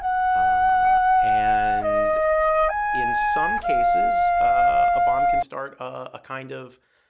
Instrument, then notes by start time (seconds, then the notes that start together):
flute
0.00 F#5
1.81 D#5
2.69 G#5
3.62 F5